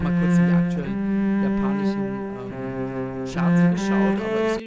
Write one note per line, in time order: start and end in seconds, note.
0.00 0.82 F3
0.86 2.50 G3
2.50 3.33 C3
3.34 3.75 F3
3.76 4.18 G3
4.18 4.59 A3